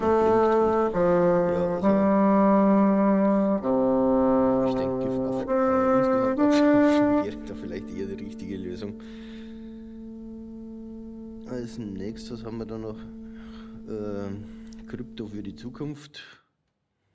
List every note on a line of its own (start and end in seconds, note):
0.00 0.90 A3
0.93 1.81 F3
1.81 3.61 G3
3.61 5.43 C3
5.46 6.36 C4
6.36 7.25 D4
7.25 15.89 A3